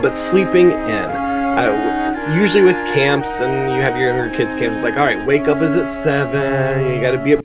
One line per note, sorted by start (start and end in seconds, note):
0.00 1.08 C4
0.00 1.10 D#4
0.00 2.11 G#4
0.00 1.06 D#5
1.06 1.62 C#4
1.06 2.15 C#4
1.06 1.59 F5
1.62 2.13 D#4
1.62 2.14 F#5
2.13 3.19 D4
2.13 3.17 F4
2.13 4.25 A#4
2.13 3.18 G#5
3.17 5.28 D#4
3.17 4.24 D#4
3.17 4.21 F#5
4.21 5.31 C4
4.21 7.40 G#4
4.21 5.27 G#5
5.29 7.40 C#4
5.29 6.34 C#4
5.29 7.40 E5
6.34 7.39 C#3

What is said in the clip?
but sleeping in. W- usually with camps, and you have your younger kids' camps, it's like, all right, wake up is at seven. You got to be at